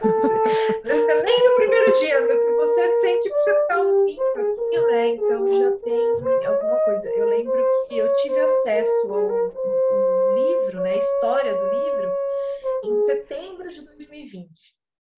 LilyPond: \new Staff \with { instrumentName = "horn" } { \time 4/4 \tempo 4 = 145 a'2 ais'4 b'4 | c''4 ais'2. | d''4 g'4 c''8 gis'8 ais'4~ | ais'8 gis'8 g'4 ais'4 c''8 cis''8 |
dis''4 ais'4 c''4 cis''4 | c''4 ais'4 gis'8 ais'8 c''4~ | c''2 cis''2~ | cis''2~ cis''8 c''8 gis'4 | }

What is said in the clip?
Nem no primeiro dia, no que você sente que você está ouvindo aqui, né? Então já tem alguma coisa. Eu lembro que eu tive acesso ao, ao livro, né? A história do livro, em setembro de 2020.